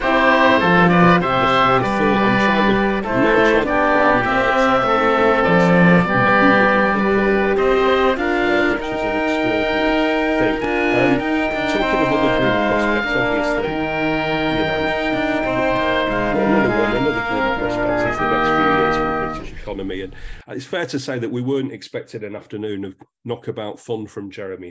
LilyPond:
<<
  \new Staff \with { instrumentName = "oboe" } { \time 4/4 \tempo 4 = 99 c''4. d''8 e''4 d''4~ | d''4 c''4 d''4 e''4~ | e''4 d''2.~ | d''8 dis''4 f''4 g''4.~ |
g''4. gis''4 g''4.~ | g''8 f''2 g''4.~ | g''2~ g''8 f''4.~ | f''4.~ f''16 dis''2~ dis''16 | }
  \new Staff \with { instrumentName = "oboe" } { \time 4/4 g'4 a'8 b'8 c''4 b'4~ | b'4 a'4 g'2 | a'2 g'4. b'8~ | b'8 c''4 ais'2~ ais'8~ |
ais'2.~ ais'8 c''8~ | c''4. ais'2~ ais'8~ | ais'4. c''4. ais'8 gis'8 | ais'4. gis'8 g'2 | }
  \new Staff \with { instrumentName = "horn" } { \time 4/4 e'4 f'4 g'2~ | g'4 e'4 d'4 c'4~ | c'2 b4. g'8~ | g'4. f'4 dis'4.~ |
dis'4. f'4 dis'4.~ | dis'4. d'4 dis'4.~ | dis'1~ | dis'8 c'8 d'4 ais2 | }
  \new Staff \with { instrumentName = "cello" } { \time 4/4 c'4 f4 c4 g4~ | g4 a4 b4 c'4 | a4 f4 g2~ | g8 c'4 d'4 dis'4.~ |
dis'4. d'4 dis'8 d'8 c'8 | ais8 gis4 ais4 dis4.~ | dis8 dis'8 d'8 c'8 ais8 gis8 g8 gis8 | ais4 ais,4 dis2 | }
>>